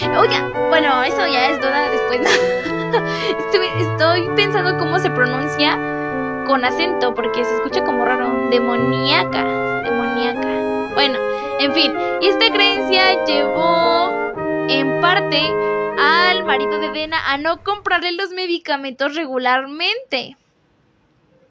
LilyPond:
<<
  \new Staff \with { instrumentName = "trumpet" } { \time 4/4 \tempo 4 = 113 b'4 fis''4. e''8 d''4 | e''4. d''8 cis''4. d''8~ | d''1~ | d''4. c''4 d''4 e''8~ |
e''4. f''4 g''4 gis''8~ | gis''2 g''8 f''8 g''4~ | g''4 f''2 dis''4~ | dis''4 c''4 dis''4 c''4 | }
  \new Staff \with { instrumentName = "horn" } { \time 4/4 fis'4 b'4 cis''4 b'4~ | b'4 a'8 gis'8 a'2~ | a'1~ | a'8 g'4 a'4 g'4.~ |
g'4. gis'4 ais'4 gis'8~ | gis'8 c''4 cis''4 c''4 ais'8 | c''2 ais'8 gis'8 g'4~ | g'4 gis'4 ais'4 gis'4 | }
  \new Staff \with { instrumentName = "trombone" } { \time 4/4 d'8 cis'8 d'4 cis'4 fis'4 | b4 e'2. | fis'1~ | fis'8 d'4 e'4 d'4 c'8~ |
c'2~ c'8 cis'4 dis'8~ | dis'8 gis'2~ gis'8 g'8 f'8 | dis'2 d'4 dis'4~ | dis'1 | }
  \new Staff \with { instrumentName = "tuba" } { \time 4/4 b,4 b4 ais4 b8 a8 | gis8 fis8 e4 a4 a,4 | d2~ d8 d'4 c'8~ | c'8 b4 a4 b4 c'8~ |
c'8 c4 c'4 ais4 c'8~ | c'8 gis4 cis'8 dis'8 f'8 dis'8 d'8 | c'8 ais8 gis8 f8 ais4 dis4~ | dis4 gis4 g4 gis4 | }
>>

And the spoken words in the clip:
Oiga, bueno, eso ya es duda después. ¿no? estoy, estoy pensando cómo se pronuncia con acento, porque se escucha como raro. Demoníaca. Demoníaca. Bueno, en fin. Y esta creencia llevó en parte al marido de Dena a no comprarle los medicamentos regularmente.